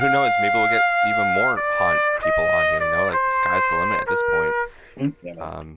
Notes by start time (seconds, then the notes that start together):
0.00 F5
1.56 D5
2.21 D#5
2.79 D5
3.12 C5
4.07 A#4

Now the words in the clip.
who knows, maybe we'll get even more haunt people on here. You know, like the sky's the limit at this point. Yeah, man. Um,